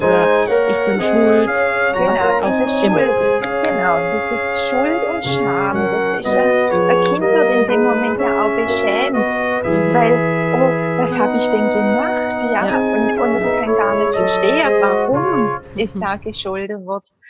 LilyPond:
<<
  \new Staff \with { instrumentName = "trumpet" } { \time 4/4 \tempo 4 = 123 gis''4 fis''2 f''4 | ais''4 gis''2 f''4~ | f''2.~ f''8. fis''16~ | fis''8. dis''4 cis''4 dis''4 b'16~ |
b'8. e''2 dis''4 e''16~ | e''2~ e''8. fis''4~ fis''16~ | fis''2 gis''4 e''4 | cis''4 dis''2 cis''4 | }
  \new Staff \with { instrumentName = "horn" } { \time 4/4 c''4 cis''4 dis''4 cis''4~ | cis''4 dis''8 cis''8 c''4 cis''4~ | cis''2~ cis''8. gis'4 ais'16~ | ais'8. fis'4 gis'4 ais'4 gis'16~ |
gis'4.~ gis'16 fis'4 b'4~ b'16~ | b'1~ | b'2 gis'2 | cis''2 c''4 gis'4 | }
  \new Staff \with { instrumentName = "trombone" } { \time 4/4 dis'4 ais'4 gis'2 | fis'8 f'8 dis'4 gis'2~ | gis'2~ gis'8. cis'4~ cis'16~ | cis'8. b2 ais4 dis'16~ |
dis'8. cis'2 fis'4 gis'16~ | gis'2. dis'4~ | dis'2. cis'8 dis'8 | e'4 a'4 gis'8 fis'8 f'4 | }
  \new Staff \with { instrumentName = "tuba" } { \time 4/4 gis4 ais4 c'4 cis'4 | fis8 ais8 c'4 ais8 gis8 cis'4~ | cis'2~ cis'8. cis4 fis16~ | fis8. b4 f4 g4 gis16~ |
gis8. cis'4 ais4 b4 e16~ | e2~ e8. b4~ b16~ | b2 c'4 cis'8 b8 | a8 gis8 fis4 gis4 cis4 | }
>>